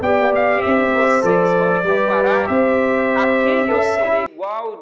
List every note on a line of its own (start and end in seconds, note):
0.00 0.61 B3
0.00 1.21 G4
0.00 0.63 D5
0.00 0.32 G5
0.35 0.61 F5
0.61 1.23 C4
0.61 1.86 C5
0.61 1.22 E5
1.21 1.83 F3
1.21 1.82 A4
1.21 2.46 D5
1.83 2.44 G3
1.83 3.67 G4
1.83 2.47 B4
2.46 3.70 C4
2.46 3.69 C5
2.46 4.26 E5
3.67 4.26 C#4
3.67 3.98 A4
3.67 4.26 E5
4.03 4.26 E4